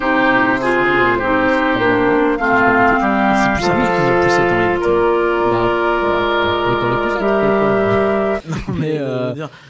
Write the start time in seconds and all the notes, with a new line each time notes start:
0.00 C3 D#4 G4 C5
0.60 F4 G#4
1.18 C4 D#4 G4
1.78 A#3 D4
2.37 A3 C4 F4 F5
3.00 G3 G4
3.58 F3 F4 A4
4.79 A#3 A#4 D5
6.01 G#3
7.18 G3 G4 E5